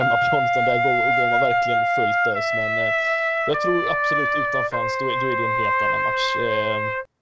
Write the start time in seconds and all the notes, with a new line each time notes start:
0.00 F5
2.34 E5
3.53 D5
4.72 C5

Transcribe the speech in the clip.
hemmaplan utan där går, går man verkligen fullt ös. Men eh, jag tror absolut utan fans, då är, då är det en helt annan match. Eh,